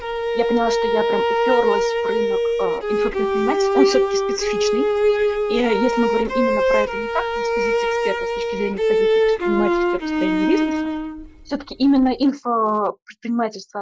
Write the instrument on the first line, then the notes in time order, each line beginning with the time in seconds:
violin
0.00 A#4
2.80 G#4
3.13 G4
4.38 G#4
5.62 A#4
6.29 C5
6.86 A#4
8.76 A4
9.39 F4
9.99 D#4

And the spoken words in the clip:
Я поняла, что я прям уперлась в рынок э, инфопредпринимательства, он все-таки специфичный. И если мы говорим именно про это не как с позиции эксперта, а с точки зрения с позиции предпринимательства и построения бизнеса, все-таки именно инфопредпринимательство,